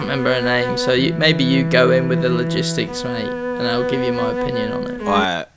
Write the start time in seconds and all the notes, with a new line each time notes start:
0.00 B3
0.97 E3
2.87 B3
5.00 G#3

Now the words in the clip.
remember her name. So you, maybe you go in with the logistics, mate, and I'll give you my opinion on it. I